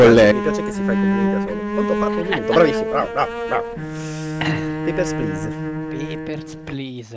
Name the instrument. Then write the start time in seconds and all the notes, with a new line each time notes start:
cello
0.00 G#3
0.73 G3
1.49 G#3
2.24 A3
3.03 A#3
3.76 D#3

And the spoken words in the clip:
colleghi. mi piace che si fa i complimenti da solo. Quanto ho fatto? Un minuto, bravissimo, bravo, bravo, bravo. Papers, Please, Papers, please